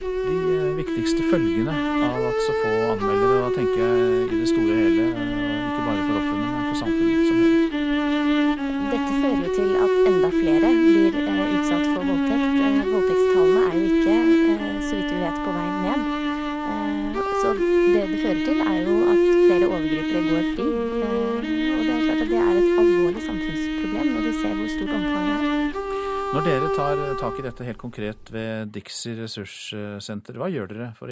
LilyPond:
\new Staff \with { instrumentName = "viola" } { \time 4/4 \tempo 4 = 70 fis'4 e'4 d'8 a'4 g'8 | fis'4 e'4 d'2 | e'4 d'4 cis'4 fis'4 | e'4 d'4 cis'4 fis'4 |
e'4 d'2. | g'8 f'8 dis'4 f'4 dis'4 | ais4 dis'4 f'4 dis'4~ | dis'4 d'4 g'2 | }